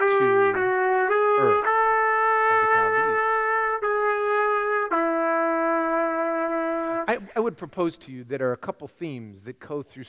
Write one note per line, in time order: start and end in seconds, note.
0.00 0.55 G4
0.55 1.09 F#4
1.09 1.64 G#4
1.65 3.82 A4
3.82 4.91 G#4
4.91 7.09 E4